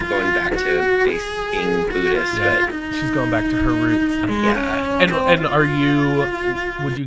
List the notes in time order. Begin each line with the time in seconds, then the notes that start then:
0.00 F4
0.54 F#4
1.09 G#4
1.90 F#4
2.15 F4
2.70 D#4
4.28 G#3
4.54 C#4
5.10 C4
5.37 F4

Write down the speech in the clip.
going back to base being Buddhist, Yeah. but She's going back to her roots. yeah. And and are you would you